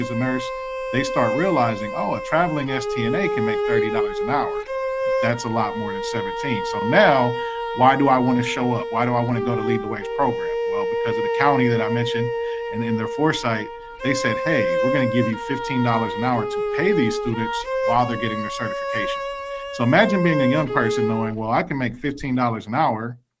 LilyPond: \new Staff \with { instrumentName = "violin" } { \time 4/4 \tempo 4 = 90 c''1 | gis'2. c''4 | ais'1~ | ais'2 g'4 ais'4~ |
ais'1~ | ais'4 c''2 ais'4~ | ais'8 gis'4. ais'8 c''8 cis''4~ | cis''2 c''4 gis'4 | }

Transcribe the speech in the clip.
as a nurse, they start realizing, oh, a traveling STNA can make $30 an hour. That's a lot more than 17. So now why do I want to show up? Why do I want to go to Lead the Ways program? Well, because of the county that I mentioned and in their foresight, they said, hey, we're going to give you $15 an hour to pay these students while they're getting their certification. So imagine being a young person knowing, well, I can make $15 an hour